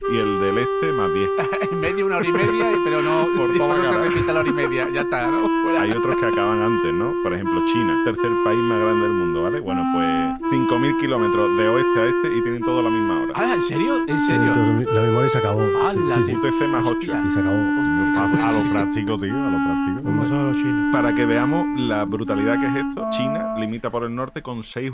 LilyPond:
\new Staff \with { instrumentName = "clarinet" } { \time 4/4 \tempo 4 = 81 g'2. f'4~ | f'2. e'4 | f'2 e'4 f'4~ | f'4 c'4 e'4 f'4~ |
f'4 e'4 f'8 e'8 d'4 | a'4 g'8 f'8 e'4 d'4~ | d'2 cis'4 d'4~ | d'2 cis'4 a4 | }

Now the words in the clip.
y el del este más 10. en medio una hora y media, pero no, Por toda no se cara. repite la hora y media. Ya está, ¿no? Fuera. Hay otros que acaban antes, ¿no? Por ejemplo, China, tercer país más grande del mundo, ¿vale? Bueno, pues 5.000 kilómetros de oeste a este y tienen todos la misma hora. Ah, ¿en serio? ¿En serio? Entonces, la memoria se acabó. Sí, ¡Hala, sí, sí. UTC más 8. Hostia. Y se acabó. Hostia, a lo práctico, tío, a lo práctico. Como son los chinos. Para que veamos la brutalidad que es esto, China limita por el norte con seis